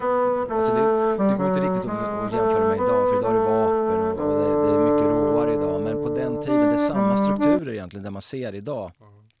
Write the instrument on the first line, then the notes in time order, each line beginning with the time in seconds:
bassoon
0.00 B3
0.49 A3
1.17 G3
1.37 F#3
1.87 G#3
2.31 A3
2.76 B3
3.22 A3
4.16 D3
6.46 D4
6.92 G3
7.37 D4